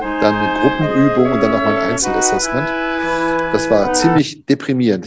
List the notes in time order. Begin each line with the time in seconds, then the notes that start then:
0.00 G#3 D#4 C5 G#5
0.80 G#4 D#5
1.18 C#4 C#5 E5
1.60 A4
2.00 D#4 F#4 B4 F#5
2.41 E4 G#5
3.02 E3
3.80 B3 D#4 F#5
3.99 A4